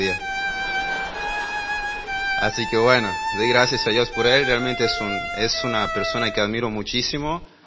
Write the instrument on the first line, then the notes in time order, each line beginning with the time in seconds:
violin
0.00 G#5
0.19 G5
1.13 G#5
2.06 G5
2.52 A5
4.11 G5
4.57 F5
5.52 E5